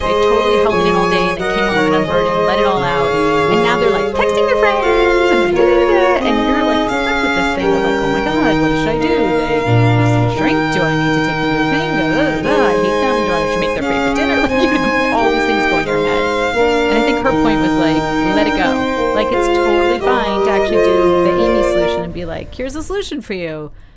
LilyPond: <<
  \new Staff \with { instrumentName = "violin" } { \time 4/4 \tempo 4 = 87 dis''4 gis''4 fis''8. dis''4~ dis''16 | f''2 dis''4 f''4 | cis''4 dis''4 f''4 g''4~ | g''4 f''2 g''4~ |
g''2 gis''2 | f''8 g''8 gis''4 g''4 f''4~ | f''4 g''2. | f''4 dis''2 d''4 | }
  \new Staff \with { instrumentName = "saxophone" } { \time 4/4 c''4 cis''4 dis''8 cis''8 c''4 | cis''2 c''2 | ais'4 gis'2 ais'4~ | ais'1~ |
ais'2 c''2 | gis'4 c''4 g'4 c''4 | ais'2. c''4~ | c''4 ais'4 c''4. ais'8 | }
  \new Staff \with { instrumentName = "viola" } { \time 4/4 gis'2 ais'4 gis'4~ | gis'2. f'4~ | f'4 dis'4 cis'2 | dis'2 d'4 dis'4~ |
dis'1 | cis'4 dis'2. | d'4 dis'2. | f'4 g'4 f'2 | }
  \new Staff \with { instrumentName = "tuba" } { \time 4/4 gis4 f4 fis8 dis8 gis4 | cis8 dis8 f8 g8 gis4 a4 | ais4 c'4 cis'4 g4 | dis4 ais4 ais,4 dis4~ |
dis2 gis2 | cis'4 c'4 ais4 gis4 | ais4 dis4 dis'8 d'8 c'8 ais8 | gis4 g4 a8 f8 ais4 | }
>>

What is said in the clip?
They totally held it in all day and they came home and unburdened, let it all out. And now they're like texting their friends and they're da da da da. And you're like stuck with this thing of like, oh my God, what should I do? Do I need to see a shrink? Do I need to take them to the thing? Da, da, da, da. I hate them. Do I should make their favorite dinner? Like you have mm-hmm. all these things go in your head. And I think her point was like, let it go. Like it's totally fine to actually do the Amy solution and be like, here's a solution for you.